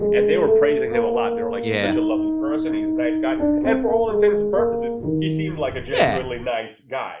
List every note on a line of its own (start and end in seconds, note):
0.00 0.46 G#3
0.46 0.92 A3
0.92 1.84 A#3
1.84 3.36 D#4
3.39 3.62 D4
3.63 3.87 C4
3.87 4.08 A#3
4.08 4.55 G#3
4.55 5.02 A#3
5.03 5.50 D#3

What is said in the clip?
And they were praising him a lot. They were like, Yeah. he's such a lovely person. He's a nice guy. And for all intents and purposes, he seemed like a genuinely nice guy.